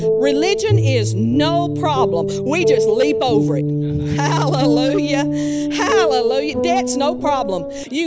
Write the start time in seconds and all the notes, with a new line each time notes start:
0.00 A3
0.68 A2
1.31 D3
1.94 G3
2.60 A3
3.28 D3
4.58 D4
5.87 A3
6.53 B3
7.21 C#4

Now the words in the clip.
religion is no problem. We just leap over it. Hallelujah. Hallelujah. Debt's no problem. You